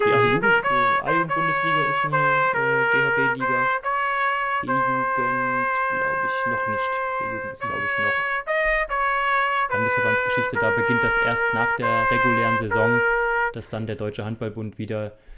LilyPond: \new Staff \with { instrumentName = "trumpet" } { \time 4/4 \tempo 4 = 142 gis'4 ais'8 cis''4 c''8 cis''4~ | cis''4 c''4 ais'2 | c''4 cis''2 c''4~ | c''1~ |
c''2 cis''2 | dis''4 cis''2 b'4~ | b'4 ais'2. | c''2 ais'2 | }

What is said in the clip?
Die, die Jugend, äh, A-Jugend-Bundesliga ist eine äh, DHB-Liga. B-Jugend, glaube ich, noch nicht. B-Jugend ist, glaube ich, noch Landesverbandsgeschichte. Da beginnt das erst nach der regulären Saison, dass dann der Deutsche Handballbund wieder